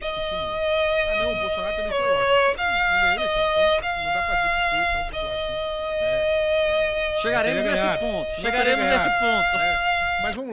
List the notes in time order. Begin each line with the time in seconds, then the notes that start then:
0.01 D#5
1.90 C#5
2.57 F5
3.17 D#5
3.82 F5
5.12 D#5
8.42 F5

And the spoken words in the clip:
discutir muito. Ah, não, o Bolsonaro também foi ótimo. Foi, mas não ganhou eleição. Então não dá para dizer que foi tão popular assim. Né? É, Chegaremos nesse ponto, chegaremos nesse ponto. É, mas vamos